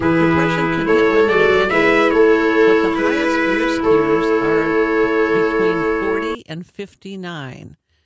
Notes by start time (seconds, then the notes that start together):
0.00 E3 E4 G#4 B4
0.86 A3 A4 C#5
1.25 G#3 F#4 D5
1.47 F#3
1.69 G#3 E4 B4 E5
2.10 A3 A4 C#5
2.95 G#3 B4
3.82 A3 A4 C#5